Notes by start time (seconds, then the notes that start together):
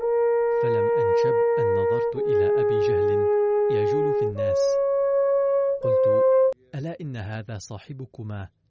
0.00 A#4
2.15 G#4
4.35 C#5
5.81 C5